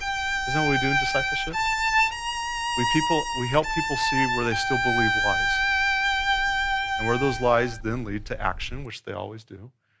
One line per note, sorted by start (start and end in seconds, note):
0.00 1.50 G5
1.53 2.11 A5
2.11 3.61 A#5
3.63 4.49 A5
4.49 7.79 G5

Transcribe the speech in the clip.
Isn't that what we do in discipleship? We, people, we help people see where they still believe lies. And where those lies then lead to action, which they always do,